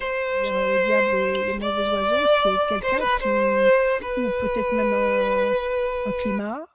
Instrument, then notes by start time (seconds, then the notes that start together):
violin
0.00 C5
1.61 D5
2.82 C5
2.99 B4
3.20 C5
4.02 B4